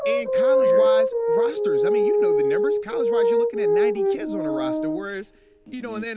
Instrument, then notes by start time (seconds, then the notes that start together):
horn
0.00 C#5
0.24 C5
1.11 A#4
1.52 G#4
2.89 A#4
3.52 G#4
3.94 G4
4.17 D#4